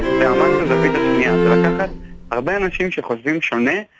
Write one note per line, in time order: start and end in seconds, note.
0.00 0.33 C3
0.00 0.63 G3
0.00 0.31 E4
0.00 0.64 C5
0.31 0.64 D3
0.31 0.62 F4
0.63 0.94 E3
0.63 1.86 C4
0.63 0.95 G4
0.63 1.23 A#4
0.94 1.23 C3
0.94 1.25 E4
1.23 1.85 F3
1.23 1.88 F4
1.23 1.85 A4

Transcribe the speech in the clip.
זה ממש את הזווית השנייה. זה לקחת הרבה אנשים שחושבים שונה,